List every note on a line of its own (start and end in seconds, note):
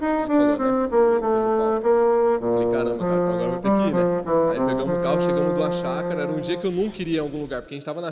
0.00 0.28 D#4
0.28 0.58 D4
0.58 0.88 C4
0.91 1.20 A#3
1.20 1.81 A3
1.82 2.39 A#3
2.39 2.99 A#2
2.99 3.60 F3
3.63 3.91 G3
3.91 4.21 F3
4.25 4.54 E3
4.54 4.84 C3
4.85 6.67 F3